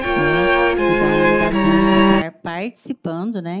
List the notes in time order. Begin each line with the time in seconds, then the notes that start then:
0.00 A#3 F4 C#5 G5
0.76 G#3 C5 G#5
1.50 G3 E4 C#5 A#5